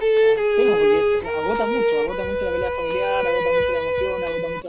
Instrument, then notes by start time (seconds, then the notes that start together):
violin
0.00 A4
0.36 G#4
1.24 A#4
2.08 B4